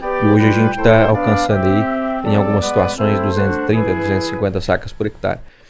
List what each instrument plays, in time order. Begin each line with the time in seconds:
0.00 bassoon B3, clarinet G4, oboe D5, flute G5
0.37 bassoon G3, clarinet F4, oboe B4
0.74 bassoon A3, clarinet E4, oboe C5
1.11 bassoon B3, clarinet D4, oboe D5, flute F5
1.48 bassoon C4, clarinet C4, oboe G4, flute E5
2.23 bassoon F#3, oboe A4, flute D5
2.58 bassoon G#3, clarinet B3, oboe B4
2.95 bassoon A3, clarinet C4, oboe E4, flute C5
3.35 clarinet D4, oboe F#4
3.69 bassoon E3, clarinet E4, oboe G#4, flute B4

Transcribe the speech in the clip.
e hoje a gente está alcançando aí em algumas situações 230, 250 sacas por hectare.